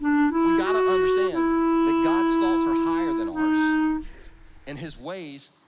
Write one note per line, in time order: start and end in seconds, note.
0.00 0.30 D4
0.30 0.63 E4
0.63 1.30 F#4
1.31 3.32 E4
3.32 3.99 D#4